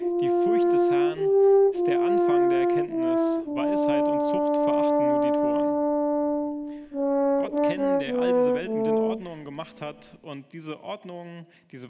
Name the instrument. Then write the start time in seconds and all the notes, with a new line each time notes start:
horn
0.00 F4
1.16 G4
1.74 F4
2.89 E4
3.45 D4
6.91 C#4
7.51 D4
7.75 C#4
8.05 B3
8.63 A3